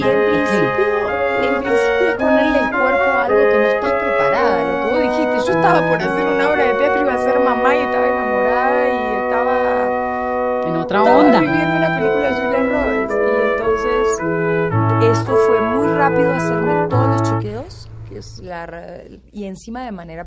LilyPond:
<<
  \new Staff \with { instrumentName = "trumpet" } { \time 4/4 \tempo 4 = 110 dis''2 f''4 fis''4 | gis''4 f''4 dis''4 e''4 | fis''2 gis''4 fis''4~ | fis''4 dis''2.~ |
dis''1 | e''4 g''4 fis''4 e''4 | d''4 cis''4 b'4 a'4 | cis''4 b'2 a'4 | }
  \new Staff \with { instrumentName = "horn" } { \time 4/4 c''2 cis''2 | dis''4 cis''4 c''4 cis''4~ | cis''4 b'2 ais'4 | cis''4 b'2.~ |
b'1~ | b'2 c''8 b'4 a'8 | b'4 a'4 gis'4 e'4 | a'2 gis'4 e'4 | }
  \new Staff \with { instrumentName = "trombone" } { \time 4/4 gis'2. ais'4 | dis'4 f'8 fis'8 gis'2 | cis'4 dis'4 e'8 dis'8 cis'4 | fis'1~ |
fis'1 | b4 e'2.~ | e'2. cis'4 | e'4. b8 e'8 d'8 cis'4 | }
  \new Staff \with { instrumentName = "tuba" } { \time 4/4 gis2 cis'8 c'8 ais4 | c'4 cis'4 gis4 cis'4 | ais4 b4 e4 fis4 | ais4 b2.~ |
b1 | g8 fis8 e4 a8 b8 c'4 | gis4 a4 e4 a,4 | a4 e2 a,4 | }
>>